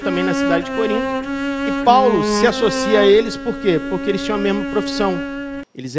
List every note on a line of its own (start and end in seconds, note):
0.01 0.61 C#4
0.61 1.24 C4
1.24 1.86 C#4
1.86 2.49 G#3
2.49 3.12 C4
3.14 5.63 C#4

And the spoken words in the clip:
também na cidade de Corinto. E Paulo se associa a eles por quê? Porque eles tinham a mesma profissão. Eles